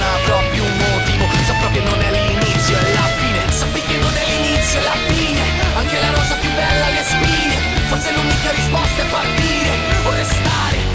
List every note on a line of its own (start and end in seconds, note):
0.00 0.57 C#5
0.60 1.17 F#5
1.17 1.75 A5
1.76 2.33 D#5
2.33 3.48 E5
3.48 5.81 D#5
5.83 6.12 E5
6.13 6.42 F#5
6.42 7.57 G5
7.57 8.74 F#5
8.76 10.49 E5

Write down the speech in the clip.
avrò più un motivo Saprò che non è l'inizio, è la fine Sappi che non è l'inizio, è la fine Anche la rosa più bella ha le spine Forse l'unica risposta è partire O restare